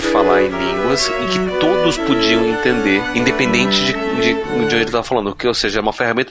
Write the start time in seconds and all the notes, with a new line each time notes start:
0.00 D4 E4 G#4 B4
0.24 F#4
0.50 C#4 G4 A#4 E5
0.76 B3 B4
0.97 A#3 F#4 C#5
1.24 F#3
1.46 B3 B4 D5
1.95 C#4 E4 A4 E5
2.46 D4 F#5
2.69 C#4
2.93 B3 B4
3.18 A3
3.43 G3 E5
3.90 A3 C#4 A4
4.39 D3 A3 F#5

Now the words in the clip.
falar em línguas e que todos podiam entender, independente de, de, de onde ele estava falando. Que, ou seja, é uma ferramenta